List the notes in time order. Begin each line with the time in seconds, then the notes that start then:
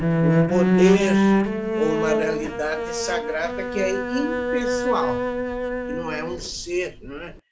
0.00 E3
0.50 F#3
0.97 G3
1.44 A3
2.48 A#3
3.42 B3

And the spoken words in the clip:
um poder ou uma realidade sagrada que é impessoal, que não é um ser, não é?